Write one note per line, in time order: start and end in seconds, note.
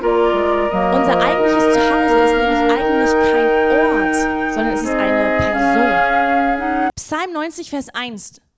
0.00 0.33 A#3
0.00 0.69 F4
0.00 4.83 A#4
0.00 0.70 D5
0.33 0.67 G#3
0.70 1.04 F#3
0.70 1.40 A#3
0.70 1.73 D#5
1.04 1.36 F3
1.36 2.05 D#3
1.36 2.43 D#4
1.73 2.76 F5
2.08 2.77 A#3
2.44 2.78 D4
2.77 4.83 D#3
2.77 5.50 D#4
2.77 4.84 G5
4.83 5.52 C4
4.83 6.90 G#4
4.83 5.53 D#5
5.50 6.54 C#4
5.50 6.90 C#4
5.50 6.57 F5
6.57 6.90 D#4
6.57 6.90 F#5